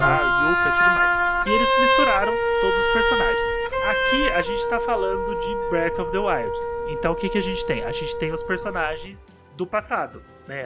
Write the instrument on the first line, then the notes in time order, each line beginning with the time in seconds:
oboe
0.00 F4
1.45 C5
2.21 A#4
3.71 C5
4.45 A#4